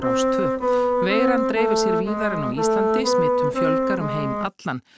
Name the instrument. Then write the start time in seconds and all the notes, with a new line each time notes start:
bassoon
0.00 C4
0.59 B3
1.08 C4
1.54 A3
2.05 G#3
2.56 A3
3.03 B3
3.54 C4
3.98 G#3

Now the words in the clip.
Rás 2. Veiran dreifir sér víðar en á Íslandi, smittum fjölgar um heim allan.